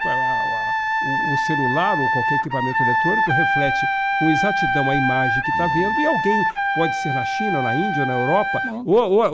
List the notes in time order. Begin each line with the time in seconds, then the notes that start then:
0.00 A5
2.50 A#5
2.74 A5
3.28 G5
5.43 A5
6.55 G5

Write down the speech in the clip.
A, a, o, o, celular ou qualquer equipamento eletrônico reflete com exatidão a imagem que está uhum. vendo e alguém pode ser na China, ou na Índia, ou na Europa, ou, ou,